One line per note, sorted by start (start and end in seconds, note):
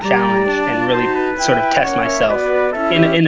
0.00 0.46 G3
0.00 0.69 G4
0.00 0.93 D5
0.00 0.45 A#5
0.46 0.90 D4
0.46 1.36 A5
0.72 0.90 F4
0.90 1.35 D#4
0.90 1.35 F#4
0.90 1.14 C5
1.14 1.81 B4
1.36 1.81 E4
1.36 1.80 E4
1.36 1.81 G5
1.80 2.29 A#3
1.80 2.25 C#4
1.80 2.26 C#5
1.80 2.02 F#5
2.02 2.25 E5
2.28 2.75 B3
2.28 2.74 F#4
2.28 2.71 B4
2.28 2.72 D5
2.71 3.17 C#4
2.71 3.17 E4
2.71 2.94 A4
2.71 3.17 E5
2.94 3.17 G4